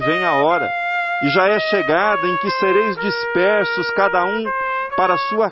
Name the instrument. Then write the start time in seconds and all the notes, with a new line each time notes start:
trumpet
0.00 D#5
0.49 F5
1.46 D#5
2.01 C#5
2.46 C5
2.96 A#4
4.44 C5
4.90 C#5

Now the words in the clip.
vem a hora, e já é chegada em que sereis dispersos, cada um para sua